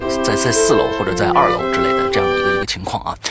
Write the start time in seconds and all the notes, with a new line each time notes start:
0.00 C4 E4 G4 C5
0.52 A3 A4
1.05 F3 F4
1.33 B4 D5
1.57 C4 G4 C5 E5
2.12 B3 D5 G5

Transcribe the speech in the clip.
在在四楼或者在二楼之类的这样的一个一个情况啊。